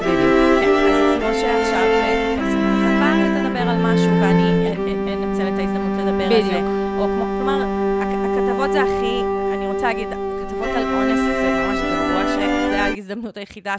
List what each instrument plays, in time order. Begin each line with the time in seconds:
0.00 cello C4, viola E4, violin G4 E5
0.62 cello A#3, viola D4
1.19 cello A3, viola C4, violin A4 F5
2.38 cello G3, violin E4 E5
3.55 cello F3, violin A4 D5
4.73 cello G3, viola B3, violin G4
10.61 cello C4, viola C4, violin E5
11.77 cello B3, viola D4
12.40 violin F5
12.68 violin G5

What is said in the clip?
בדיוק. כן, אז זה כמו שעכשיו אה, תתפרסם כתבה ותדבר על משהו, ואני אה, אה, אנצל את ההזדמנות לדבר בדיוק. על זה. בדיוק. או כמו, כלומר, הכתבות זה הכי, אני רוצה להגיד, כתבות על אונס זה ממש גרוע, שזה ההזדמנות היחידה